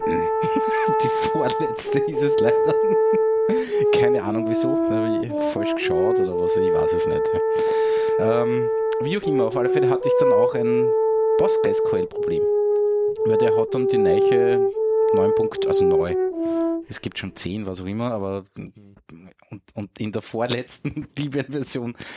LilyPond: \new Staff \with { instrumentName = "horn" } { \time 4/4 \tempo 4 = 114 a'2.~ a'8 gis'8 | a'2. gis'4 | e'2 d'8 e'8 fis'4 | a'1~ |
a'4. g'8 fis'4 b'4 | a'2. gis'4~ | gis'4 a'4 g'2 | a'4. g'4 fis'8 e'4 | }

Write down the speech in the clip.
Die vorletzte ist es leider. Keine Ahnung wieso. Da habe ich falsch geschaut oder was, ich weiß es nicht. Ähm, wie auch immer, auf alle Fälle hatte ich dann auch ein PostgreSQL-Problem. weil der hat dann die Neiche 9 Punkt, also neu. Es gibt schon 10, was auch immer, aber und, und in der vorletzten Debian-Version